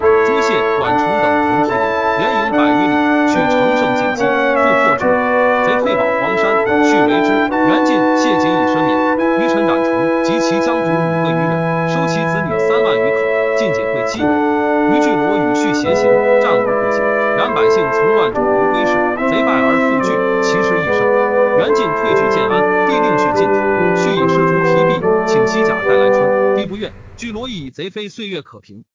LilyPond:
<<
  \new Staff \with { instrumentName = "trumpet" } { \time 4/4 \tempo 4 = 72 cis''4 fis''4 a''4 fis''4 | g''4 fis''8 e''8 d''4 e''4 | fis''8 g''8 a''2 gis''4~ | gis''2. e''4~ |
e''4 fis''2 e''4 | d''4 c''4 d''4 e''4 | d''2 c''4 d''8 c''8 | b'4 c''4 d''2 | }
  \new Staff \with { instrumentName = "horn" } { \time 4/4 a'1 | b'4 cis''4 b'4. a'8~ | a'4 b'2.~ | b'2. cis''4~ |
cis''4 a'2 b'4~ | b'4 a'4 g'8 f'8 e'4 | a'4 b'4 a'2 | g'2 a'4 g'4 | }
  \new Staff \with { instrumentName = "trombone" } { \time 4/4 e'4 d'4 e'4 d'4~ | d'4 cis'4 fis'4 e'4 | d'8 e'8 fis'2 e'4~ | e'1~ |
e'4 d'2 b4 | e'2 d'4 c'4~ | c'4 b4 e'4 d'4~ | d'4 c'8 b8 a4 b4 | }
  \new Staff \with { instrumentName = "tuba" } { \time 4/4 a4 d'4 cis'4 d'4 | b4 ais4 b4 cis'4 | d'4 dis'2 e'4~ | e'4 e2 a4~ |
a4 d'2 gis4~ | gis4 a4 b4 c'4 | fis4 gis4 a8 g8 fis4 | g8 f8 e4 fis4 g4 | }
>>